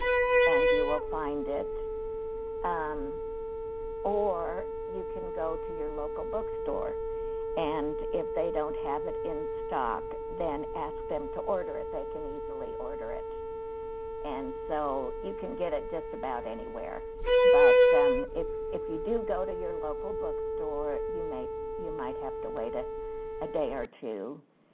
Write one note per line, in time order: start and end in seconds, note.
0.00 0.98 B4
0.98 17.26 A4
17.26 18.26 B4
18.26 23.85 A4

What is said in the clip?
and you will find it. Um, or you can go to your local bookstore, and if they don't have it in stock, then ask them to order it. They can easily order it, and so you can get it just about anywhere. But um, if if you do go to your local bookstore, you may you might have to wait a, a day or two